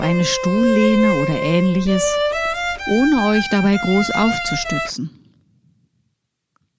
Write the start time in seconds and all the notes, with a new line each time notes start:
0.00 C5
1.86 D5
2.32 E5
2.54 F5
2.78 G5
3.72 F5
4.64 E5